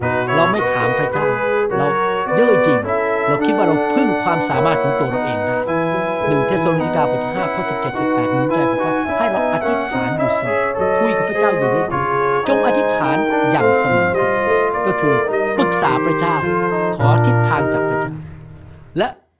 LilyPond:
<<
  \new Staff \with { instrumentName = "trumpet" } { \time 4/4 \tempo 4 = 106 b'8 cis''8 dis''4 b'4 cis''4 | d''4 e''4 fis''2~ | fis''2 gis''2 | fis''2. gis''4~ |
gis''4 fis''4 e''4 dis''4~ | dis''4 cis''4 gis''4 g''4 | f''4 dis''4 d''4 dis''8 d''8 | c''2 ais'2 | }
  \new Staff \with { instrumentName = "horn" } { \time 4/4 fis'4 b'2 ais'4 | b'4 a'2~ a'8 b'8 | cis''4 b'2.~ | b'4. ais'8 b'2 |
e''4. dis''4 cis''4. | c''4 gis'4 c''4 ais'4 | c''2 ais'2~ | ais'4 a'4 f'4 g'4 | }
  \new Staff \with { instrumentName = "trombone" } { \time 4/4 dis'8 e'8 fis'4 gis'4 fis'4~ | fis'4 e'4 d'2 | e'4 dis'4 e'2 | dis'4 e'4 fis'4 e'8 fis'8 |
e'8 dis'8 cis'8 dis'8 e'8 gis'8 a'4 | gis'8 fis'8 f'4 dis'4. d'8 | c'4 f'2 dis'8 f'8 | g'4 f'8 dis'8 d'4 dis'4 | }
  \new Staff \with { instrumentName = "tuba" } { \time 4/4 b,4 b8 ais8 gis4 fis4 | b4 cis'4 d'2 | ais4 b4 e8 fis8 gis8 e8 | b4 cis'4 dis'4 e'8 dis'8 |
cis'8 b8 ais8 c'8 cis'4 fis4 | gis4 cis4 gis4 dis'4 | a8 f8 g8 a8 ais8 a8 g8 f8 | dis4 f4 ais,4 dis4 | }
>>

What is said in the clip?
เราไม่ถามพระเจ้าเราเย่อหยิ่งเราคิดว่าเราพึ่งความสามารถของตัวเราเองได้ หนึ่งเทสโลนิกาบทที่5ข้อ17 18หนุนใจบอกว่าให้เราอธิษฐานอยู่เสมอ คุยกับพระเจ้าอยู่เรื่อยๆ จงอธิษฐานอย่างสม่ำเสมอก็คือปรึกษาพระเจ้าขอทิศทางจากพระเจ้าและ